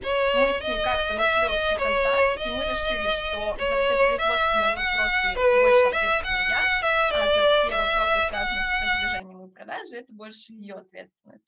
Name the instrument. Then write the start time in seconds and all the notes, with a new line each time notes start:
violin
0.03 C#5
0.60 D#5
1.18 E5
1.48 D#5
1.78 C#5
2.37 D#5
3.58 C#5
4.18 E5
4.76 F#5
5.35 B4
5.92 E5
6.24 F#5
6.82 E5
7.10 D5
7.71 E5
8.33 F#5